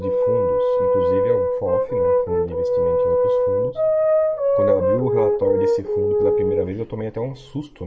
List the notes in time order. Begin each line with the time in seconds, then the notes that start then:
0.00 B4
1.65 C5
1.88 B4
2.27 A4
2.50 B4
3.75 D#5
4.37 C#5
4.79 C5
4.99 G#4
5.41 A#4
5.84 G#4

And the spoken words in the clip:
de Fundos, inclusive é um FOF, né, Fundo de Investimento em Outros Fundos. Quando eu abri o relatório desse fundo pela primeira vez, eu tomei até um susto,